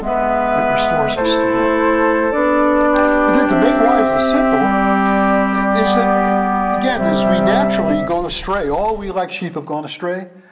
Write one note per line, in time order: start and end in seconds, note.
0.00 1.15 G#3
0.00 1.16 B3
0.00 1.16 E5
0.06 1.16 B4
1.16 2.31 A3
1.16 2.31 E4
1.16 2.89 A4
1.16 2.31 C5
2.31 3.47 B3
2.31 4.04 D4
2.31 3.47 D5
2.92 8.12 G4
3.47 4.60 C4
3.47 4.64 E5
4.05 5.78 C4
4.60 6.90 G3
4.60 6.96 D5
5.80 6.93 B3
6.93 8.10 C3
6.93 8.08 G3
6.93 8.11 E5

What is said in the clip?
it restores us to Him. And then to make wise the simple is that, again, as we naturally go astray, all we like sheep have gone astray,